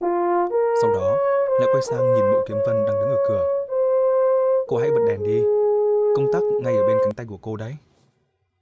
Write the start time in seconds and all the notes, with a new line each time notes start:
0.01 F4
0.50 A#4
0.98 C#5
1.47 C5
1.86 A#4
1.96 C5
2.48 C#5
3.68 C5
4.67 A#4
5.16 G#4
6.63 C5